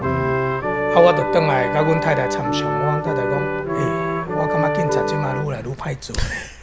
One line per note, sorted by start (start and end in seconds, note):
0.00 0.61 C3
0.00 0.61 E4
0.00 0.60 G4
0.00 0.61 C5
0.60 1.22 F#3
0.60 3.64 D4
0.60 1.21 A4
0.60 1.20 D5
1.20 2.43 G3
1.20 2.43 G4
1.20 2.41 B4
2.43 3.04 D3
2.43 3.03 F#4
2.43 3.04 A4
3.04 3.34 G3
3.04 4.25 G4
3.04 3.66 B4
3.34 3.65 F#3
3.65 4.25 E3
3.65 4.25 E4
3.65 4.27 C#5
4.25 4.54 F#3
4.25 5.47 D4
4.25 5.16 A4
4.25 4.87 D5
4.54 4.84 D3
4.87 5.48 G3
4.87 5.48 B4
5.16 5.46 G4